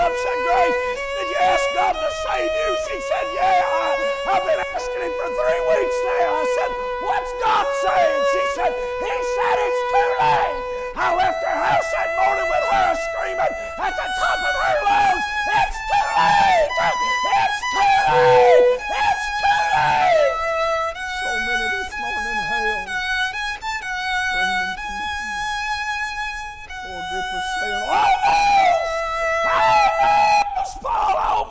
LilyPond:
\new Staff \with { instrumentName = "violin" } { \time 4/4 \tempo 4 = 63 b'4 cis''4 dis''4 cis''4~ | cis''4 b'2. | cis''4 b'2~ b'8 e''8~ | e''2~ e''8 fis''4 gis''8~ |
gis''8 a''4 b''8. gis''16 b''16 gis''16 b'8. gis''16~ | gis''4 e''4 fis''4 gis''4 | fis''8 gis''16 a''16 fis''4 gis''2 | fis''2 e''2 | }